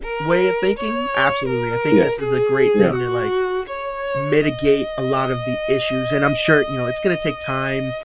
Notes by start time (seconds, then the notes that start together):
0.02 A#4
0.76 C#5
1.45 A#4
2.19 G#4
2.92 F#4
3.67 C#5
4.40 D#5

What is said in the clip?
way of thinking, absolutely. I think Yeah. this is a great thing to like mitigate a lot of the issues. And I'm sure, you know, it's going to take time.